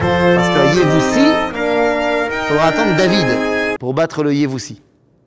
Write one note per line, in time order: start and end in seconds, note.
0.00 0.74 F3
0.00 0.77 F4
0.00 0.75 A4
0.00 0.37 C5
0.37 0.75 D5
0.75 1.51 C4
0.75 1.53 D#4
0.75 1.11 G4
0.75 1.53 D#5
1.11 1.49 A4
1.51 2.27 A#3
1.51 2.27 D4
1.51 3.07 A#4
1.51 2.30 F5
2.27 3.76 D#4
2.27 2.66 D#4
2.27 3.06 G5
2.66 3.03 D4
3.03 3.76 C4
3.03 3.76 G#4
3.03 3.76 G#5